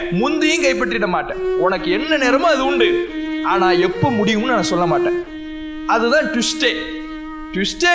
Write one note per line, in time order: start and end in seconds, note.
0.00 1.30 F4
1.31 1.75 F#4
1.77 2.19 D#4
2.19 2.41 C#4
2.41 2.63 D#4
2.63 3.07 F4
3.08 3.50 D#4
3.50 3.92 F4
3.92 4.36 A#4
4.36 4.80 D#4
4.80 5.24 F4
5.26 7.87 D#4